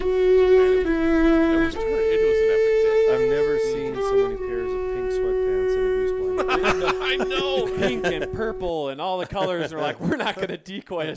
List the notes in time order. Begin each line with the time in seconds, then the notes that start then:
0.00 F#4
0.84 E4
1.75 A4
3.94 G4
4.36 F#4